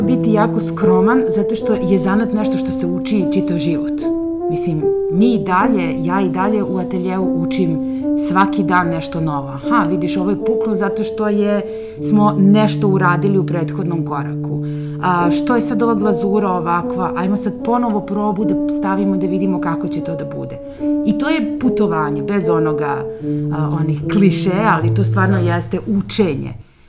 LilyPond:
\new Staff \with { instrumentName = "tuba" } { \time 4/4 \tempo 4 = 75 e4 a4 b4 c'4 | d'4 e'8 f'8 g'8 g8 c'4 | b4 c'4 d'4 cis'4 | d'4 a2 d4~ |
d2. d'4 | ais4 b4 cis'4 d'4~ | d'4 cis'4 d'4 gis4 | a4 d4 e4 a,4 | }